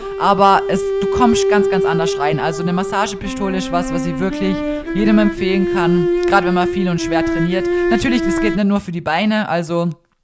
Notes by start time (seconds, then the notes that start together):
0.00 G4
3.23 C4
4.30 D4
4.85 E4
5.37 F4
6.97 E4
7.50 F4
8.05 E4